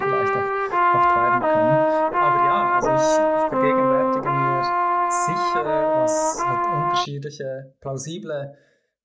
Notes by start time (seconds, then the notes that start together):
0.00 G4
0.71 F4
1.41 D#4
2.12 F4
2.85 D#4
3.51 C4
4.25 F4
5.64 D#4
6.38 F4